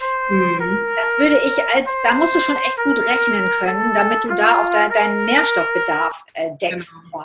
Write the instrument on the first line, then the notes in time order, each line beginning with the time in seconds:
trumpet
0.00 C5
0.59 A#4
1.86 C5
2.77 A#4
3.66 A4
4.29 F4
4.89 A#4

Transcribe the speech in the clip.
Mhm. Das würde ich als, da musst du schon echt gut rechnen können, damit du da auf de, deinen Nährstoffbedarf äh, deckst genau.